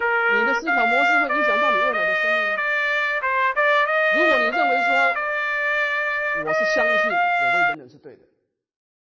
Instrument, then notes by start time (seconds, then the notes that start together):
trumpet
0.00 A#4
0.66 F5
1.28 D5
1.92 D#5
2.56 D5
3.21 C5
3.55 D5
3.86 D#5
4.52 F5
5.15 D5
6.46 D#5
7.10 F5